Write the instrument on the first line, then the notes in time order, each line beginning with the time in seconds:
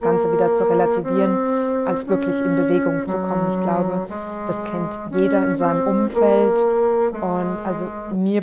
bassoon
0.00 A#3
1.02 C4
2.06 C#4
3.06 F#3
4.09 G#3
5.10 C#4
5.57 C4
6.13 A#3
7.11 G#3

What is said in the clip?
Ganze wieder zu relativieren, als wirklich in Bewegung zu kommen. Ich glaube, das kennt jeder in seinem Umfeld. Und also mir